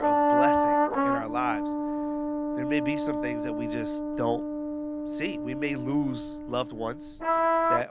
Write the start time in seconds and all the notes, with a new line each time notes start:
0.00 D4
0.94 C#4
1.21 D4
7.21 E4